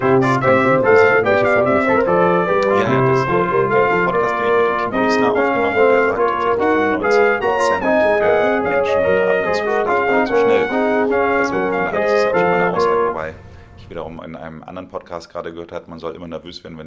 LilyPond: <<
  \new Staff \with { instrumentName = "trumpet" } { \time 4/4 \tempo 4 = 146 c''8 d''8 e''4 f''4 g''8 f''8 | e''4 d''2 c''4~ | c''4 f''4 d''2 | dis''4 f''2 cis''4 |
fis''4 f''4 ais''4 gis''4 | fis''4 f''8 dis''2~ dis''8 | f''4 fis''2 f''4 | fis''8 f''8 dis''4 f''4 cis''4 | }
  \new Staff \with { instrumentName = "horn" } { \time 4/4 g'4 c''2 d''4~ | d''8 c''4. b'4 g'4 | a'8 ais'8 c''8 a'8 ais'2 | gis'4. ais'8 c''4 ais'4~ |
ais'4 b'4 cis''4 dis''4~ | dis''4 cis''2 c''8 ais'8 | gis'4 ais'4 gis'2 | ais'4 c''2 ais'4 | }
  \new Staff \with { instrumentName = "trombone" } { \time 4/4 e'8 f'8 g'4 a'4 g'4~ | g'8 a'16 ais'16 a'4 g'8 f'8 e'4 | f'1 | dis'4 cis'4 c'4 f'4 |
fis'4 gis'4 fis'8 f'8 dis'4 | gis'2 ais'4 gis'8 fis'8 | f'8 dis'8 cis'4 dis'4 cis'4~ | cis'4 gis'4 a'4 f'4 | }
  \new Staff \with { instrumentName = "tuba" } { \time 4/4 c4 c'4 a4 b4 | c'4 f4 g4 c4 | f8 g8 a8 f8 ais2 | c'4 cis'4 a4 ais4 |
dis'4 gis4 ais4 c'8 gis8 | ais8 c'8 cis'4 fis4 gis4 | cis'8 c'8 ais4 c'4 cis'4 | fis4 gis4 f4 ais4 | }
>>